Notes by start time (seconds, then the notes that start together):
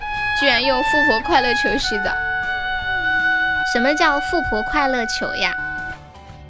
0.00 G#5
0.62 A5
1.23 G#5
1.83 F#5